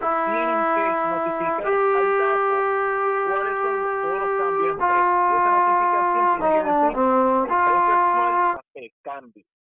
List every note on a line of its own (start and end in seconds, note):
0.01 1.64 E4
1.64 4.77 G4
4.80 6.40 F4
6.40 6.65 D#4
6.65 6.92 D4
6.93 7.48 C4
7.49 8.57 F4